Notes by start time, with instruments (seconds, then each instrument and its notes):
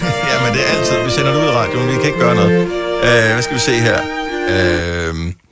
0.00 cello A#3, viola A#4, violin D5 F5
0.53 cello A3, viola F4, violin C5 D#5
1.05 cello A#3, violin A#4 D5
1.59 cello D#3, viola G4, violin C5
2.14 cello F3, viola F4, violin A4
2.66 cello A#3, violin A#4 D5
3.20 cello D#4, viola D#4, violin G5
4.29 cello D4, viola F4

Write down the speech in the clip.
ja, men det er altid. Vi sender det ud i radioen. Vi kan ikke gøre noget. Uh, hvad skal vi se her? Uh,